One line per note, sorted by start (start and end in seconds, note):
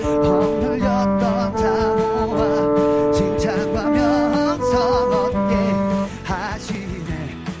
0.00 0.76 D3
0.79 1.52 G3
1.52 2.28 A3
2.29 3.81 D3
3.81 4.57 D4
4.58 5.32 B3
5.32 6.08 G3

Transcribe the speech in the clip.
억눌렸던 자모와 칭찬과 명성 얻게 하시네.